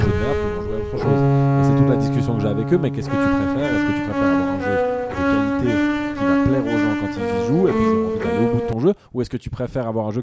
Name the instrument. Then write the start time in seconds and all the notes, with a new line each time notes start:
double bass
0.00 G#3
1.03 C#3
3.08 C#4
3.61 D4
4.10 C#4
4.59 B3
5.13 C#4
5.64 D4
6.15 C#4
6.65 D4
7.17 A#3
7.70 A3
8.23 A#3